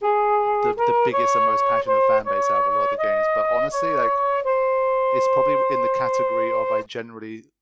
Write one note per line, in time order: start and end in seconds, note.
0.01 0.75 G#4
0.76 1.10 A#4
1.10 1.84 C#5
1.85 2.22 C5
2.23 2.97 C#5
2.97 3.70 D#5
3.70 4.43 C#5
4.43 6.84 C5